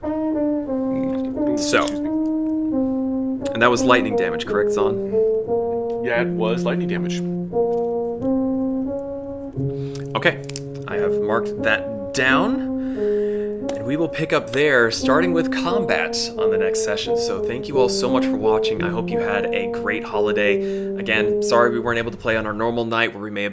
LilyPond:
\new Staff \with { instrumentName = "tuba" } { \time 4/4 \tempo 4 = 88 dis'8 d'8 c'4 d'4 dis'4 | c'4 cis'8 c'8 ais8 gis8 g8 a8 | ais4 f2 ais4 | c'4 cis'4 cis2 |
gis4 cis'4 c'4 gis4 | cis'2 c'4 ais4 | a4 ais8 gis8 g8 c'8 a8 f8 | ais4. gis8 g4 gis4 | }